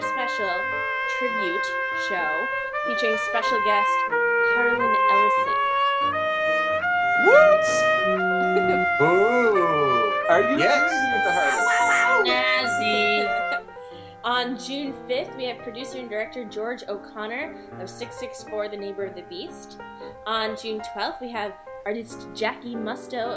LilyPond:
\new Staff \with { instrumentName = "trumpet" } { \time 4/4 \tempo 4 = 88 c''1 | d''4 c''4 ais'4 c''4 | cis''4 dis''4 f''4 dis''4 | f''2 d''4 dis''8 f''8 |
g''4 f''4 dis''8 f''4. | g''1~ | g''1~ | g''1 | }